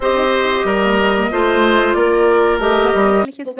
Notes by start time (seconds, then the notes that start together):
0.00 C4 G4 C5 D#5
0.64 G3 A#4
1.31 A3 F4 C5
1.93 A#3 A#4 D5
2.58 A3 G4 D#5
2.94 G3